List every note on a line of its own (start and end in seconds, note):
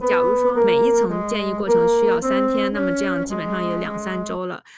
0.00 0.54 B3
0.54 1.08 A#3
1.08 1.63 G#3
1.66 2.20 A#3
2.20 2.72 C4
2.72 3.27 C#4
3.29 4.37 G#3